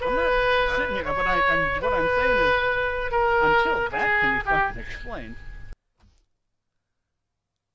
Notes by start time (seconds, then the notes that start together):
0.00 B4
1.04 C#5
1.81 B4
3.11 A#4
3.91 G#4
4.45 G4